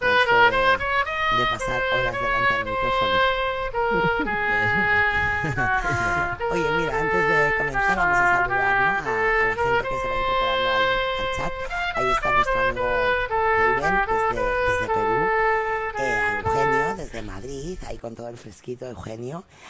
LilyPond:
\new Staff \with { instrumentName = "oboe" } { \time 4/4 \tempo 4 = 113 b'8 ais'8 c''8 cis''8 dis''4 c''4 | cis''4 c''2 ais'4 | gis'2~ gis'8 fis'8 f'4 | ais'4 a'4. g'8 f'4 |
g'4 a'4 ais'8 c''4.~ | c''2 f''8 e''8 d''8 c''8 | b'4 a'4 g'8 a'8 b'4 | a'2 gis'4 a'4 | }